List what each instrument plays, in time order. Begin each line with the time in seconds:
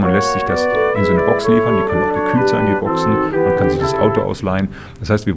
0.00 tuba A#3, trombone F#4, horn C#5, trumpet C#5
0.48 tuba B3, horn B4, trumpet D5
0.73 tuba A3
0.95 tuba G#3, trombone E4, trumpet E5
1.17 trumpet D5
1.42 tuba A3, horn A4, trumpet C#5
1.67 tuba G3
1.88 tuba F#3, trombone D4, trumpet D5
2.14 trumpet C#5
2.36 tuba G3, horn G4, trumpet B4
2.62 tuba F#3
2.82 tuba E3, trombone C4, horn F#4, trumpet A4
3.08 tuba D#3
3.31 tuba E3, trombone B3, trumpet G4, horn G4
3.55 tuba D3
3.78 tuba C#3, trombone E4, trumpet A4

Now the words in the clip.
Man lässt sich das in so eine Box liefern. Die können auch gekühlt sein, die Boxen. Man kann sich das Auto ausleihen. Das heißt, wir